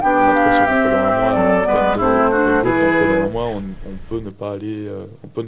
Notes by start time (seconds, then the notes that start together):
0.00 B3 D4 G4 G5
0.34 F5
0.66 C4 E5
1.31 F#3 A4 D5
1.62 G#3 B3 B4
1.97 A3 C4 E4 C5
2.30 D4 F#4
2.61 E3 E4 G#4 B4